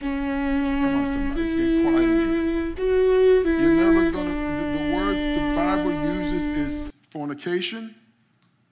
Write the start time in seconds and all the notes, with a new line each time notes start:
0.01 C#4
1.36 E4
2.77 F#4
3.44 E4
4.14 D4